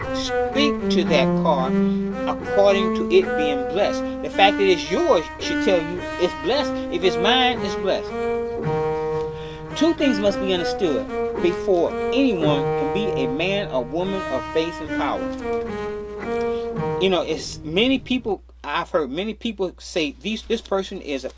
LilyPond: \new Staff \with { instrumentName = "double bass" } { \time 4/4 \tempo 4 = 111 c'8 b8 a8 g8 f4 g4 | c'8 b8 a4 b4 c'4 | d'4 dis'4 d'4 dis'4 | c'4 ais4 gis4 ais4 |
dis2 dis'8 d'8 c'8 b8 | c'8 ais8 gis4 ais4 dis4~ | dis2 dis'4. d'8 | c'8 ais8 gis4 ais4 dis4 | }